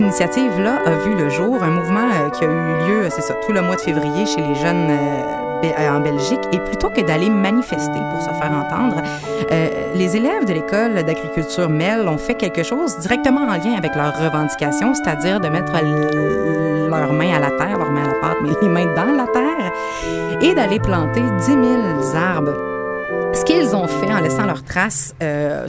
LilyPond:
<<
  \new Staff \with { instrumentName = "trumpet" } { \time 4/4 \tempo 4 = 78 b'2 cis''4 d''4 | e''4 fis''2. | e''2 fis''2 | e''1~ |
e''4 fis''4 g''4 fis''4 | d''2 e''4 c''4 | d''4 c''4 b'4 a'4~ | a'4 d''2 e''4 | }
  \new Staff \with { instrumentName = "horn" } { \time 4/4 fis'4 b'4 ais'4 b'4 | a'2. b'4~ | b'4 a'2.~ | a'1~ |
a'1~ | a'4 b'4 c''4 e'4 | b'4 a'4 gis'4 e'4~ | e'4 a'4 g'2 | }
  \new Staff \with { instrumentName = "trombone" } { \time 4/4 d'2 fis'2 | e'4 d'2.~ | d'4 cis'4 d'2 | cis'1~ |
cis'4 d'4 e'4 d'8 e'8 | fis'4 g'2 a'4 | e'2~ e'8. d'16 c'4~ | c'2 b4 c'4 | }
  \new Staff \with { instrumentName = "tuba" } { \time 4/4 b4 g4 fis4 b4 | cis'4 d'4. cis'8 b8 a8 | g4 a4 d8 e8 fis8 d8 | a1~ |
a4 d'4 cis'4 d'4 | d4 g4 c'4 b8 a8 | gis4 a4 e4 a,4 | a8 g8 fis4 f8 e8 d8 c8 | }
>>